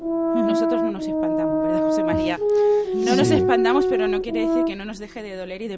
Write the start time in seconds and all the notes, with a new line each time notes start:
0.00 E4
0.96 D#4
2.37 G#4
2.84 F#4
4.27 E4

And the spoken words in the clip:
Nosotros no nos espantamos, ¿verdad, José María? No nos espantamos, pero no quiere decir que no nos deje de doler y de